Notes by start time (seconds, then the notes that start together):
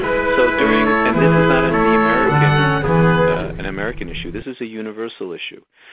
0.00 G#3 E4 B4
0.56 A3 C#5
0.85 A4
1.13 E3 G#4 B4
1.69 A3 A4 C#5
2.28 D3 D4 F#5
2.57 C#4
2.82 E3 B3 G#4 B4